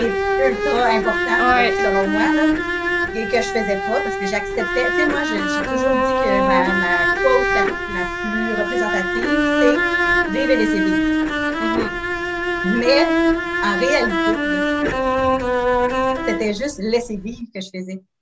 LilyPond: \new Staff \with { instrumentName = "cello" } { \time 4/4 \tempo 4 = 117 g'4 gis'8 g'8 f'4 g'4 | dis'4 f'4 g'2~ | g'4 f'4 dis'8 d'8 c'4~ | c'4 f'4 g'4 f'4~ |
f'2 d'4 f'4 | dis'2 d'8 e'8 f'4~ | f'4 e'4 f'4. e'8 | d'4 c'4 b4 c'8 e'8 | }